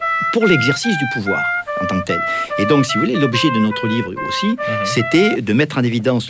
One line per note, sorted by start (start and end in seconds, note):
0.00 0.39 E5
0.40 0.81 F5
0.82 1.23 G5
1.25 1.66 F5
1.66 2.07 D5
2.08 2.49 E5
2.49 2.88 D5
2.88 3.09 E5
3.13 3.33 D5
3.33 3.70 C5
3.70 4.11 B4
4.15 4.57 C5
4.57 4.98 D5
4.98 5.15 E5
5.15 5.35 F5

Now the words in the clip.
pour l'exercice du pouvoir en tant que tel. Et donc, si vous voulez, l'objet de notre livre aussi, c'était de mettre en évidence